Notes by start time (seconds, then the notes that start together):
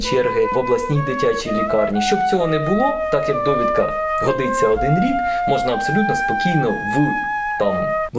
0.02 B4
0.94 C#5
1.45 D#5
1.67 E5
1.92 F#5
2.38 D#5
3.32 D5
3.80 D#5
4.27 C5
4.75 F5
5.71 G5
6.65 G#5
7.60 D#5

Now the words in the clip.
черги в обласній дитячій лікарні. Щоб цього не було, так як довідка годиться один рік, можна абсолютно спокійно в там в